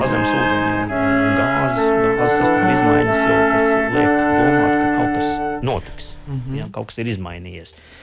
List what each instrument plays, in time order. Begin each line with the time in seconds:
0.00 bassoon G#3, clarinet D#4, oboe C5, flute G#5
0.87 bassoon C#4, clarinet C#4, oboe G#4, flute E5
1.75 bassoon A3, oboe A4
2.15 bassoon D3, flute F#5
2.23 clarinet D4
2.39 bassoon E3
2.60 bassoon F#3
2.83 bassoon D3
3.04 bassoon A3, clarinet C#4, flute E5
3.90 bassoon D3, clarinet D4, flute F#5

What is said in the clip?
pazemes ūdeņa, un, un, un gāzes, gāzes sastāvā izmaiņas, jau, kas liek domāt, ka kaut kas notiks. Mm -hmm. jā, kaut kas ir izmainījies.